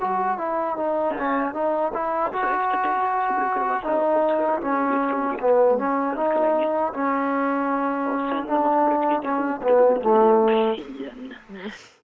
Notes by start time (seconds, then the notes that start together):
0.00 F#4
0.37 E4
0.76 D#4
1.18 C#4
1.53 D#4
1.93 E4
2.32 F#4
3.83 D#4
4.60 C#4
5.41 B3
5.78 C#4
6.16 D#4
6.93 C#4
8.47 D4
9.22 C#4
9.62 B3
10.01 A3